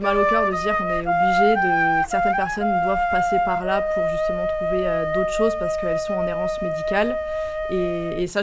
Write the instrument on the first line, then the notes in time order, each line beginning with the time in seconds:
flute
0.02 D5
0.51 D#5
1.05 F5
1.54 G5
2.10 F5
2.32 G5
2.44 G#5
2.59 F5
3.61 D#5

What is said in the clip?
mal au cœur de se dire qu'on est obligé de. Certaines personnes doivent passer par là pour justement trouver euh, d'autres choses parce qu'elles sont en errance médicale. Et, et, ça,